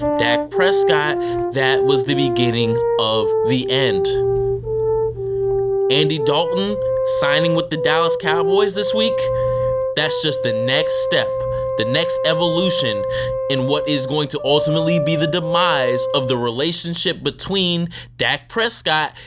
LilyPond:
\new Staff \with { instrumentName = "horn" } { \time 4/4 \tempo 4 = 117 d'4 g'4 f'4 g'4 | f'4 ais'4 a'4 g'4~ | g'4 a'4 g'2 | a'8 b'8 c''2 b'4 |
g'4 c''2~ c''8 b'8 | c''1~ | c''1 | d''2 c''2 | }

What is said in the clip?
Dak Prescott, that was the beginning of the end. Andy Dalton signing with the Dallas Cowboys this week, that's just the next step, the next evolution in what is going to ultimately be the demise of the relationship between Dak Prescott